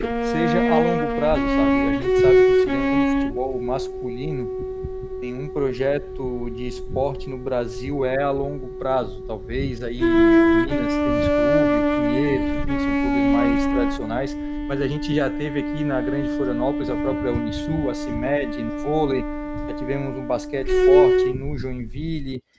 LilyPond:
\new Staff \with { instrumentName = "viola" } { \time 4/4 \tempo 4 = 90 ais2 cis'4 fis'4 | cis'4 fis'2.~ | fis'1~ | fis'2. e'4 |
d'2. cis'4~ | cis'4 d'2.~ | d'1~ | d'2. fis'4 | }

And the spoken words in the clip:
seja a longo prazo, sabe? A gente sabe que tirando o futebol masculino, nenhum projeto de esporte no Brasil é a longo prazo. Talvez aí o Minas Tênis Clube, o Pinheiros, enfim, são clubes mais tradicionais, mas a gente já teve aqui na Grande Florianópolis a própria Unisul, a CIMED, no vôlei, já tivemos um basquete forte no Joinville,